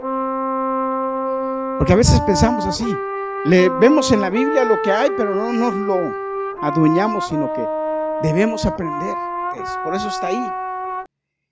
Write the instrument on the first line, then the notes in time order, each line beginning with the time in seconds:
trombone
0.00 C4
2.03 D4
2.82 G4
3.56 C4
4.35 A4
5.05 G4
6.56 F4
7.30 D#4
8.81 F4
9.57 F#4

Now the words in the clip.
Porque a veces pensamos así. Le vemos en la Biblia lo que hay, pero no nos lo adueñamos, sino que debemos aprender. por eso está ahí.